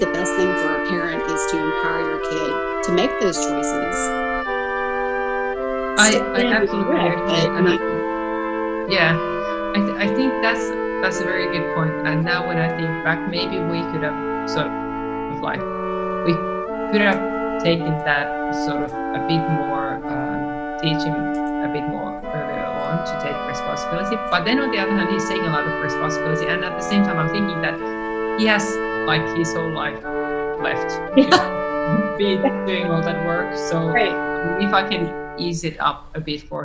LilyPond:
<<
  \new Staff \with { instrumentName = "flute" } { \time 4/4 \tempo 4 = 54 d''2 e''4 f''4 | g''4 e''4 d''4 c''4 | d''4 c''8 b'8 c''4 b'4 | a'2 d''4 e''4 |
fis''4 g''4 fis''2 | e''4 d''4 cis''4 d''4~ | d''4 cis''2 a'4 | d''4 b'4 a'2 | }
  \new Staff \with { instrumentName = "oboe" } { \time 4/4 a'4 ais'4 b'8 cis''8 d''4~ | d''4 c''8 b'8 a'2 | b'4 a'2 gis'4 | e'2 a'2~ |
a'1 | b'2 a'2 | gis'4 a'2 fis'8 g'8 | a'4. g'4 fis'4. | }
  \new Staff \with { instrumentName = "clarinet" } { \time 4/4 f'4 g'2 a'4 | g'2 f'4 e'4 | f'8 e'4. f'8 d'8 b8 e'16 d'16 | cis'2 fis'4 cis'4 |
d'4 e'4 d'2 | b2 e'4 fis'4 | b8 e'2~ e'8 d'4~ | d'1 | }
  \new Staff \with { instrumentName = "bassoon" } { \time 4/4 d'4 g'8 f'8 e'4 d'8 c'8 | b4 c'4 f8 g8 a4 | gis4 a4 d4 e4 | a,2 fis4 a4 |
d'4 cis'4 d'2 | gis2 a4 d4 | e4 a4 a,4 d8 e8 | fis8 d8 g4 d2 | }
>>